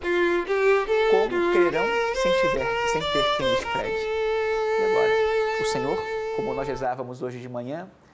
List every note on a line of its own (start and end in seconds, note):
0.03 0.46 F4
0.47 0.87 G4
0.87 1.30 A4
1.30 1.72 F4
1.72 2.14 A#4
2.14 2.57 C5
2.57 3.00 A#4
3.00 3.40 D5
3.40 3.61 C5
3.63 3.83 A#4
3.83 6.83 A4